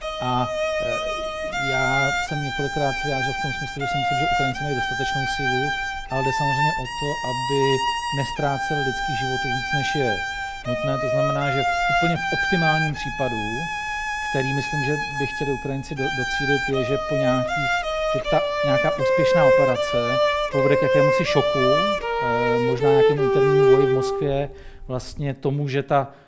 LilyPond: \new Staff \with { instrumentName = "violin" } { \time 4/4 \tempo 4 = 79 dis''2 f''4 g''4~ | g''4 f''4 g''2 | a''4 ais''2 g''4~ | g''2 dis''4 f''4 |
g''4 gis''2.~ | gis''4 g''4 dis''4 f''8 dis''8 | d''4 c''4 d''4 c''4 | d''4 ais'4 a'8 g'4. | }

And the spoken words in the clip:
a e, já jsem několikrát se vyjádřil v tom smyslu, že si myslím, že Ukrajinci mají dostatečnou sílu, ale jde samozřejmě o to, aby nestráceli lidských životů víc, než je nutné. To znamená, že v, úplně v optimálním případu který myslím, že by chtěli Ukrajinci do, docílit, je, že po nějakých, že ta nějaká úspěšná operace povede k jakému si šoku, eh, možná nějakému internímu boji v Moskvě, vlastně tomu, že ta